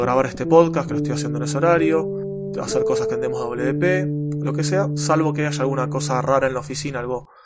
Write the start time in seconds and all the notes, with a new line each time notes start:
0.00 F#3
0.41 E3
0.86 D3
1.75 G3
2.68 A3
3.55 D3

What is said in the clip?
grabar este podcast que lo estoy haciendo en ese horario, hacer cosas que andemos WP, lo que sea, salvo que haya alguna cosa rara en la oficina, algo